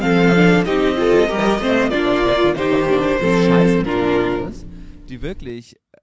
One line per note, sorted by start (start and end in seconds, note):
0.00 0.66 F3
0.00 0.32 C4
0.00 0.65 A4
0.00 0.64 F5
0.35 0.66 D4
0.64 1.30 C4
0.64 0.95 D#4
0.64 0.97 G4
0.64 1.90 D#5
0.95 1.27 F4
0.95 1.29 A4
1.28 1.59 G3
1.28 1.60 G4
1.28 1.61 A#4
1.59 1.91 A3
1.59 1.92 C4
1.59 1.90 C5
1.90 2.55 A#3
1.90 2.24 D4
1.90 2.54 F4
1.90 2.54 D5
2.25 2.56 F4
2.55 3.18 D#3
2.55 2.88 D#4
2.55 3.20 G4
2.55 3.84 C5
2.89 3.21 D4
3.20 3.85 F3
3.20 3.84 C4
3.20 3.84 A4
3.84 4.49 A#2
3.84 4.48 D4
3.84 4.50 F4
3.84 4.48 A#4